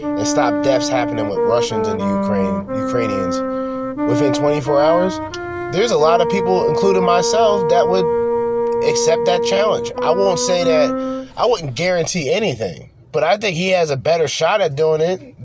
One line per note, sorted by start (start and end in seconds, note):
0.00 1.32 D4
1.34 1.67 A#3
1.69 1.97 A3
1.97 2.63 G3
2.66 3.95 C4
3.95 4.61 D4
4.65 5.30 D#4
5.30 5.96 F4
5.96 9.92 A#3
9.93 10.58 B3
10.58 11.24 C4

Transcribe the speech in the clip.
and stop deaths happening with Russians in the Ukraine, Ukrainians within 24 hours." there's a lot of people, including myself, that would accept that challenge. I won't say that I wouldn't guarantee anything, but I think he has a better shot at doing it